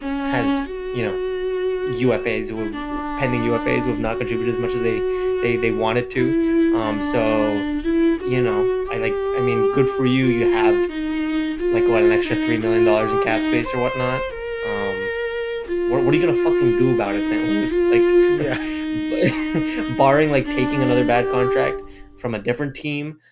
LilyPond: \new Staff \with { instrumentName = "viola" } { \time 4/4 \tempo 4 = 88 cis'4 fis'2~ fis'8. e'16 | d'2 fis'2~ | fis'4 e'4 d'4. e'8 | fis'4 g'2 f'4 |
dis'4 f'4 dis'8 f'8 g'8 dis'8 | c''4 ais'2 f'4~ | f'4 dis'4 f'4 dis'4~ | dis'2 d'4 g'4 | }